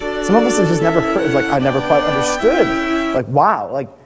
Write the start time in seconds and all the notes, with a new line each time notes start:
0.00 D4 F#4 A4 D5
0.79 C#4 E4 E5
1.18 F#5
1.59 B3 D4 D5 G5
2.39 C#4 E4 E5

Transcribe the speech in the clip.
Some of us have just never heard, it's like, I never quite understood. Like, wow, like,